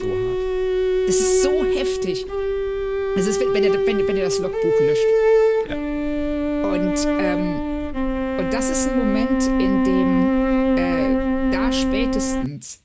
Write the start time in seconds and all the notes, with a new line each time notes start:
0.00 F#4
2.28 G4
4.53 A4
5.66 D4
7.92 C4